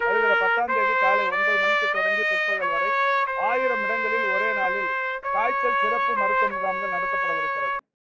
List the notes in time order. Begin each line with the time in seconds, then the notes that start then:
0.00 A#4
0.68 C5
1.31 D5
1.94 D#5
2.61 C#5
3.26 C5
5.23 C#5
6.16 C5
6.50 C#5